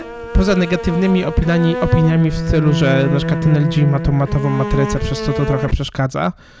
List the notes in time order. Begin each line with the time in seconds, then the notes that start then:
0.00 A#3
1.44 B3
2.14 E3
4.26 G#3
4.97 A3